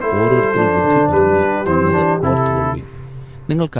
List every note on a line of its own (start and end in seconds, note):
0.00 0.28 A3
0.00 0.55 E4
0.00 1.11 A4
0.00 1.10 C5
0.28 0.53 G3
0.53 0.81 F3
0.53 1.65 D4
0.83 1.11 D3
1.11 1.65 G3
1.11 2.77 G4
1.11 1.65 B4
1.65 2.20 E3
1.65 1.92 C4
1.65 2.21 C5
1.92 2.19 D4
2.21 2.76 C3
2.21 2.77 E4
2.21 2.79 A4